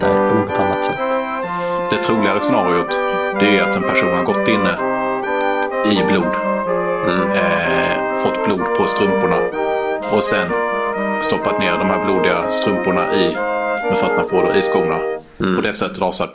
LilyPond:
<<
  \new Staff \with { instrumentName = "trumpet" } { \time 4/4 \tempo 4 = 126 g'4 g''2 a''4~ | a''2 g''4 f''4 | dis''4 d''4 c''4 g''4 | dis''8 d''8 c''4 d''2 |
c''2 d''2 | g''4 f''8 dis''8 d''4 dis''4 | c''2 dis''2 | f''2 dis''2 | }
  \new Staff \with { instrumentName = "saxophone" } { \time 4/4 d'4 g'4 c''2~ | c''4 d''2 b'4 | c''4 b'4 g'2~ | g'4 c''2 b'4 |
g'4. a'8 ais'4. gis'8 | g'4 c''4 ais'2 | gis'2~ gis'8 g'16 f'16 g'4 | c''4 ais'8 gis'8 g'2 | }
  \new Staff \with { instrumentName = "trombone" } { \time 4/4 b4 d'4 e'4 f'4~ | f'2 g'2~ | g'4. f'8 dis'4 d'4 | c'8 d'8 dis'4 gis'4 g'8 f'8 |
dis'2 f'4 ais4 | dis'4. gis'8 f'4 dis'4~ | dis'1~ | dis'4 d'4 ais2 | }
  \new Staff \with { instrumentName = "bassoon" } { \time 4/4 g4 b4 c'4 f4 | f'8 e'8 d'8 c'8 b4 g4 | c'4 g4 c4 b4 | c'8 ais8 gis8 g8 f4 g4 |
c4 c'4 ais8 gis8 g8 f8 | dis4 gis4 ais8 gis8 g8 dis8 | gis4. ais8 c'4. ais8 | gis4 ais4 dis2 | }
>>